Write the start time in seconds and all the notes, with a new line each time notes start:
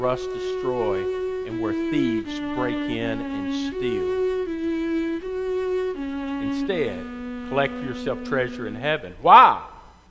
0.00 F#4
1.50 E4
2.24 D4
2.99 C#4
3.72 F#4
4.46 E4
5.21 F#4
5.95 C#4
6.70 B3